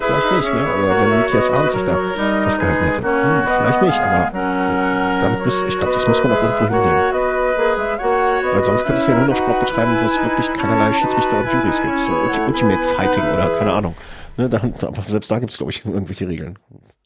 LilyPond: <<
  \new Staff \with { instrumentName = "flute" } { \time 4/4 \tempo 4 = 139 e''2 fis''8 e''8 dis''4 | cis''4 dis''4 b'4 cis''4 | dis''4 f''4 fis''2~ | fis''8 cis''4 dis''4 e''4 fis''8~ |
fis''8 dis''4. e''8 fis''4 dis''8~ | dis''8 e''4 fis''4 gis''4.~ | gis''8 a''2 gis''4.~ | gis''8 fis''8 gis''4 fis''8 e''4. | }
  \new Staff \with { instrumentName = "oboe" } { \time 4/4 b'4 cis''2~ cis''8 b'8 | ais'2 gis'4 fis'4~ | fis'4 gis'4 ais'2~ | ais'4. b'2 cis''8~ |
cis''8 b'2 cis''4. | b'4 ais'8 b'2~ b'8~ | b'8 cis''4 b'2 cis''8~ | cis''4 b'2. | }
  \new Staff \with { instrumentName = "clarinet" } { \time 4/4 gis'2 fis'2~ | fis'4 dis'2 cis'4 | b2 cis'2~ | cis'8 fis'2 gis'4 fis'8~ |
fis'4. gis'4 fis'4.~ | fis'8 e'4 fis'4 e'4.~ | e'4. fis'4 e'4.~ | e'2 dis'4 gis'4 | }
  \new Staff \with { instrumentName = "bassoon" } { \time 4/4 e'8 dis'8 cis'8 b8 ais4 b4 | fis4 g4 gis4 ais4 | b4 gis4 fis2~ | fis4. b8 ais8 gis4 ais8~ |
ais8 b4 ais8 gis8 ais4 b8~ | b8 cis'4 dis'4 e'4 dis'8~ | dis'8 cis'4 dis'4 e'8 dis'8 cis'8 | b8 a8 b2 e4 | }
>>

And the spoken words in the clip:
Vielleicht nicht, ne? Oder wenn Nikias Arndt sich da festgehalten hätte. Hm, vielleicht nicht, aber äh, damit müsste, ich glaube, das muss man auch irgendwo hinnehmen. Weil sonst könnte es ja nur noch Sport betreiben, wo es wirklich keinerlei Schiedsrichter und Juries gibt. So Ultimate Fighting oder keine Ahnung. Ne, dann, aber selbst da gibt es, glaube ich, irgendwelche Regeln.